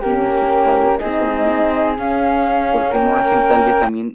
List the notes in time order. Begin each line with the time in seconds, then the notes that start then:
0.00 A#3 C#4 G4 A#4
0.98 C4 D#4 G#4 D#5
1.97 C#4 F5
2.89 A#3 A#4 G5